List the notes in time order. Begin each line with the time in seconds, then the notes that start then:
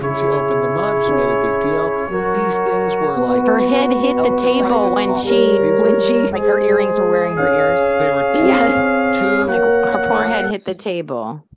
0.00 C#3 E4 G#4 C#5
1.08 C#4
2.09 F#3 F#4 A#4
3.14 B3 B4 D#5
5.23 G3 A#4 C#5
6.30 G#3 G#4 C5
7.35 C#4 C#5 F5
8.40 C4
9.46 A#3 A#4 F#5